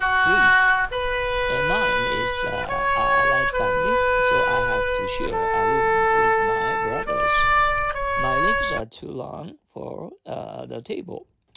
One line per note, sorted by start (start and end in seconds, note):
0.00 0.87 F#4
0.91 2.67 B4
2.68 3.53 C#5
3.53 5.29 B4
5.31 7.06 A4
7.06 7.94 D5
7.94 8.80 C#5